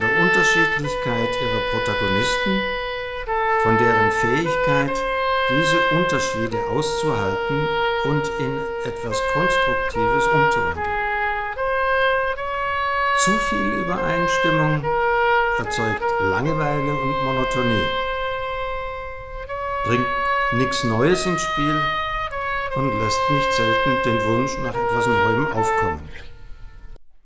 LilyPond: \new Staff \with { instrumentName = "oboe" } { \time 4/4 \tempo 4 = 74 a'4 b'2. | a'4. b'8 c''2 | ais'2.~ ais'16 c''8.~ | c''16 ais'4 gis'4 c''4 cis''8.~ |
cis''4~ cis''16 c''4 ais'4 gis'8 ais'16~ | ais'16 c''2.~ c''8. | cis''2 dis''4. cis''8 | c''2~ c''8 ais'4 a'8 | }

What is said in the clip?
der Unterschiedlichkeit ihrer Protagonisten, von deren Fähigkeit, diese Unterschiede auszuhalten und in etwas Konstruktives umzuwandeln. Zu viel Übereinstimmung erzeugt Langeweile und Monotonie, bringt nichts Neues ins Spiel und lässt nicht selten den Wunsch nach etwas Neuem aufkommen.